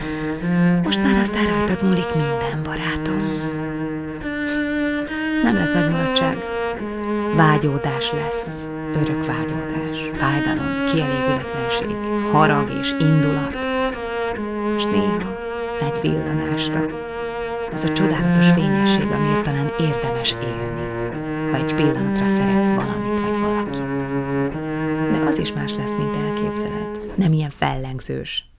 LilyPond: \new Staff \with { instrumentName = "cello" } { \time 4/4 \tempo 4 = 71 dis8 f8 g8 gis8 ais4 dis4~ | dis4 d'4 dis'8 d'8 c'8 ais8 | gis4 ais4 dis2 | dis'8 cis'8 c'8 ais8 gis4 cis'4 |
c'8 ais8 gis4 ais4 dis4 | ais4 dis8 f8 g8 gis8 ais4 | ais,4 dis4 g4 gis4 | cis4 dis4 gis2 | }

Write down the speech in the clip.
Most már aztán rajtad múlik minden, barátom. Nem lesz nagy mulatság. Vágyódás lesz, örök vágyódás, fájdalom, kielégületlenség, harag és indulat, s néha egy villanásra az a csodálatos fényesség, amiért talán érdemes élni ha egy pillanatra szeretsz valamit vagy valakit. De az is más lesz, mint elképzeled. Nem ilyen fellengzős,